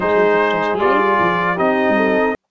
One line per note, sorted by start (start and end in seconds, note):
0.00 0.78 G#3
0.00 0.78 D#4
0.00 1.54 G#4
0.00 0.79 C5
0.78 1.18 G3
0.78 1.57 F4
0.78 1.58 D5
1.19 1.59 F3
1.54 2.35 C4
1.54 2.35 D#4
1.54 1.94 G4
1.54 2.35 D#5
1.96 2.35 A4